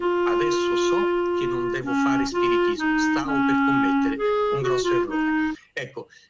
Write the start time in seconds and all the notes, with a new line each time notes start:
0.00 F4
1.83 C#4
2.31 F4
2.76 D#4
3.24 C#4
4.16 G#4
4.61 F#4
4.83 F4
5.07 D#4